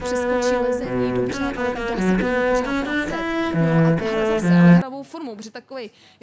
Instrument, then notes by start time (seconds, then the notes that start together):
cello
0.00 B3
0.85 B2
1.32 C#4
1.55 B3
1.76 A#3
1.97 F#3
2.21 B3
2.65 C#4
2.85 D4
3.10 E4
3.53 E3
3.99 A3
4.42 F3